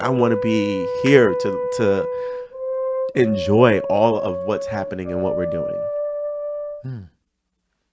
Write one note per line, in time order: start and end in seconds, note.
0.00 2.50 B4
2.51 3.13 C5
3.14 5.01 C#5
5.04 6.87 D5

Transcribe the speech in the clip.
I want to be here to to enjoy all of what's happening and what we're doing. What